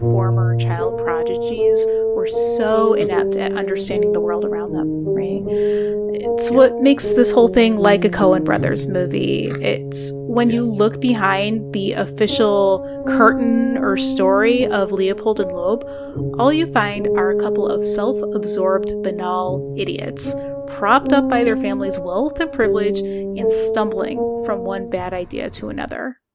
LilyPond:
\new Staff \with { instrumentName = "tuba" } { \time 4/4 \tempo 4 = 77 ais,4 ais4 a4 ais8 gis8 | g4 gis4 dis8 g8 gis4 | ais4 gis8 fis8 f8 dis8 cis4~ | cis2.~ cis8. cis'16~ |
cis'8. c'2 gis4 cis'16~ | cis'8. cis4 gis2~ gis16~ | gis4 cis4 cis'4 c'4 | cis'4 g4 a4 ais4 | }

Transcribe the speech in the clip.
former child prodigies were so hmm. inept at understanding the world around them right? It's yeah. what makes this whole thing like a Coen Brothers movie. It's when yeah. you look behind the official curtain or story of Leopold and Loeb, all you find are a couple of self absorbed, banal idiots propped up by yeah. their family's wealth and privilege and stumbling from one bad idea to another.